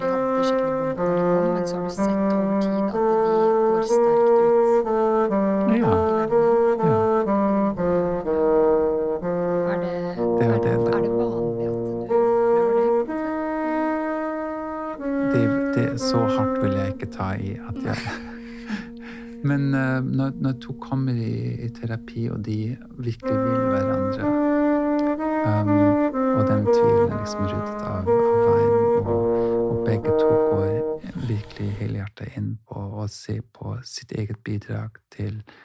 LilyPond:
\new Staff \with { instrumentName = "bassoon" } { \time 4/4 \tempo 4 = 62 c'4 f4 g4 a4 | ais4 a8 g8 a8 ais8 a8 g8 | f8 dis4 f4 ais,4.~ | ais,8 ais4 dis'2 cis'8~ |
cis'8 c'4 ais2~ ais8~ | ais1 | c'4 d'4 dis'8 d'8 c'8 ais8 | gis4 ais4 ais,4 dis4 | }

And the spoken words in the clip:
De hadde det skikkelig vondt når de kom, men så har du sett over tid at de går sterkt ut ja. i verden igjen? ja. Er det noe du Ja. Er det, Det er er, det, det- er det vanlig at du opplever det, på en måte? Eller? det, det så hardt vil jeg ikke ta i at jeg Men eh, når, når to kommer i, i terapi, og de virkelig vil hverandre, um, og den tvilen er liksom ryddet av, av veien, og, og begge to går virkelig helhjertet inn på å se på sitt eget bidrag til,